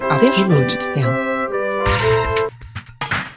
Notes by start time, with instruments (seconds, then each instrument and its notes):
0.00 tuba C4, trombone E4, horn G4, trumpet C5
0.48 tuba B3, trombone G4, trumpet D5
1.00 tuba C4, horn C5, trumpet E5
1.48 tuba G3, horn B4, trumpet D5
1.79 trombone F4
1.98 tuba A3, trombone E4, horn A4, trumpet C5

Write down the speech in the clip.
Absolut, Sehr spannend. ja.